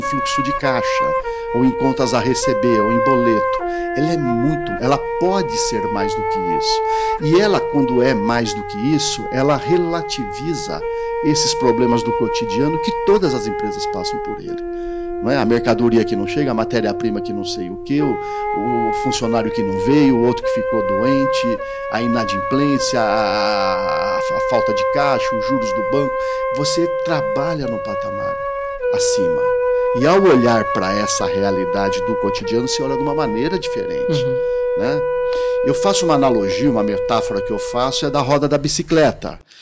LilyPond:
\new Staff \with { instrumentName = "flute" } { \time 4/4 \tempo 4 = 50 cis''8 c''8 ais'4 c''4 f'4 | ais'4 a'4 ais'4 gis'4~ | gis'4 ais'2 gis'4 | f'2. gis'4 |
ais'4 c''4 cis''4 c''4~ | c''2. cis''4 | b'4 cis''4 b'4 ais'4 | b'1 | }